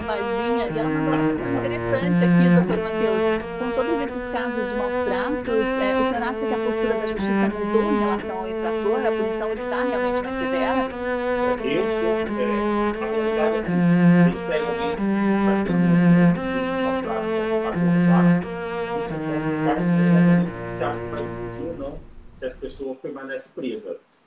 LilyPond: \new Staff \with { instrumentName = "cello" } { \time 4/4 \tempo 4 = 88 ais4 dis4 ais,4 f4 | a4 ais4 b2 | c'4 a4. g8 gis4 | a2 b4 c'4 |
b4 a4 gis4 a4 | f4 ais4 g4 f4 | c'4 a4 f4 ais4 | dis4 f4 ais,2 | }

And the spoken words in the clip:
Varginha e ela mandou uma questão interessante aqui, doutor Matheus. Com todos esses casos de maus tratos, é, o senhor acha que a postura da justiça mudou em relação ao infrator? A punição está realmente mais severa? É, eu, se eu, é, a realidade é assim, a gente pega alguém praticando um, um crime de maus tratos contra um cachorro gato, a gente recolhe para o cárcere e é o Poder Judiciário que vai decidir ou não se essa pessoa permanece presa.